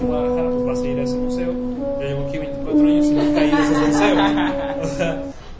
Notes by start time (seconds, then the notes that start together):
0.00 B3
1.77 C#4
2.70 D4
4.45 C#4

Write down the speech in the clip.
en Guadalajara, pues vas a ir a ese museo. Yo llevo aquí 24 años y nunca he ido a ese museo. O sea,